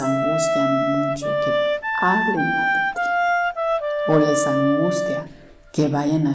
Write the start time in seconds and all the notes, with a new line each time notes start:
0.00 E5
1.20 D5
1.82 A5
2.35 G5
2.94 F5
3.55 E5
3.80 D5